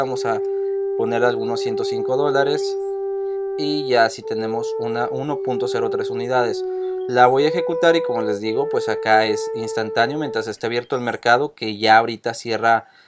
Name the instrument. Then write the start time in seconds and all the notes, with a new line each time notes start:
horn
0.00 G4
4.21 A4
5.27 G4
6.32 F#4
7.37 B4
8.42 A4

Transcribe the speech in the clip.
Vamos a poner algunos 105 dólares. Y ya si tenemos una 1.03 unidades. La voy a ejecutar y como les digo, pues acá es instantáneo mientras esté abierto el mercado que ya ahorita cierra